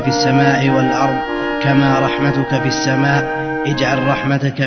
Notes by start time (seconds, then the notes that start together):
0.00 A#3 D4 A#4 F5
0.63 D#4 G5
1.24 D4 F4 G#5
1.57 D#4
1.87 F4
2.46 D#4 G5
3.10 D#3
3.67 G#3 C5 G#5